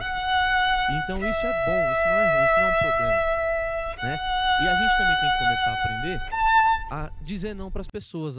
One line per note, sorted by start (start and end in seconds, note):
0.00 1.17 F#5
1.21 3.96 E5
3.96 6.29 F#5
6.31 6.89 A5